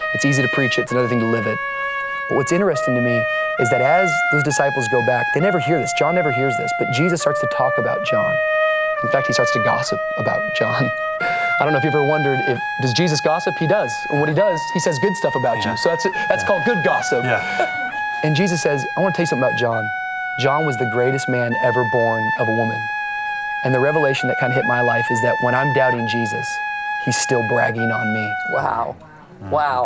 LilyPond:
\new Staff \with { instrumentName = "trumpet" } { \time 4/4 \tempo 4 = 67 dis''4 cis''2 dis''4 | f''4 gis''4 f''2 | d''4 dis''4 d''4 dis''4~ | dis''8 f''8 g''4 gis''2 |
ais''2 gis''4 fis''4 | gis''2 fis''2 | a''4 gis''2 fis''8 gis''8 | a''4 gis''2 fis''4 | }